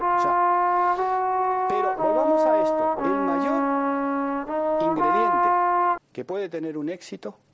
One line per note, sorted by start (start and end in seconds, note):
0.00 0.97 F4
0.97 1.97 F#4
1.97 2.97 D#4
2.99 4.47 C#4
4.47 4.97 D#4
4.98 5.98 F4